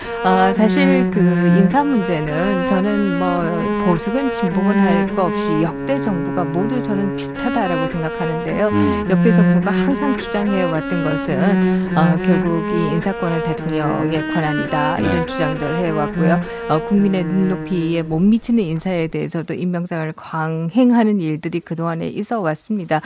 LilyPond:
\new Staff \with { instrumentName = "cello" } { \time 4/4 \tempo 4 = 106 ais4 fis4 f4 ais4 | c'4 cis'4 gis4 ais4 | g4 gis4 cis2~ | cis4 cis'8 c'8 ais4 gis4 |
f4 fis8 gis8 ais8 c'8 cis'4 | fis4 f8 fis8 gis4 ais4 | dis4 dis'8 d'8 c'8 b8 c'8 ais8 | gis8 f8 ais4 dis2 | }